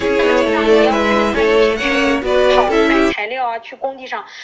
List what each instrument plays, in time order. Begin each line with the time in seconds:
0.00 cello C#4, viola E4, violin G#4 C#5
0.23 cello B3
0.44 cello A3, violin A4
0.67 violin D5
0.88 cello G#3, violin B4 E5
1.34 cello A3, violin A4 C#5
1.75 cello A#3, violin C#5 F#5
1.82 viola C#4
2.22 cello B3, viola F#4, violin B4 D5
2.68 cello C#4, viola E4, violin A4 E5
2.92 violin G4